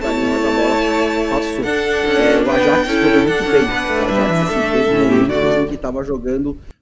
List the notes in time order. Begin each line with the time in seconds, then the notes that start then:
0.00 A3 E4 C#5 A5
1.62 D4 A4 F#5
2.06 C#4
2.44 B3 B4 G5
2.86 C#4 E4 A4
3.26 D4 F#5
3.46 C#4
3.69 B3 B4
3.87 A3
4.08 G3 E5
4.28 E3
4.48 A3 A4
4.87 A2 C#4
5.08 G4
5.28 D3 A3 F#4 D5